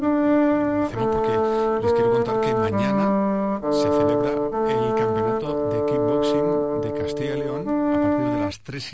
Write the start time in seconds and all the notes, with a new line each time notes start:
0.00 D4
0.94 A3
1.81 A#3
2.25 A3
2.70 G3
3.61 D3
4.51 A3
5.43 D3
7.64 D4